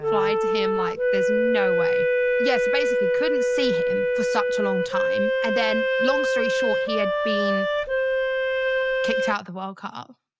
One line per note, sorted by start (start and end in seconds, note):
0.00 0.97 A4
0.97 4.90 B4
4.90 6.87 C5
6.87 7.85 D5
7.86 9.33 C5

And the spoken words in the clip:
and fly to him. Like there's no way. Yeah. So basically couldn't see him for such a long time. And then long story short, he had been kicked out of the World Cup.